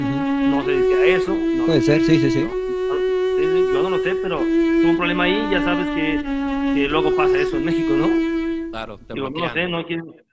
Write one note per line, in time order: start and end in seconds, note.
0.00 0.61 C#4
0.61 1.24 F#4
1.27 2.48 E4
2.48 4.36 F#4
4.38 5.00 E4
5.01 6.24 D4
6.24 6.86 C#4
6.91 7.51 F#4
7.51 8.76 E4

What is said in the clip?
No se decía eso. No, Puede ser, sí, sí, sí. no, sí, sí, yo no lo sé, pero tuvo un problema ahí. Ya sabes que, que luego pasa eso en México, ¿no? Claro, te Digo, no lo sé, no quiero-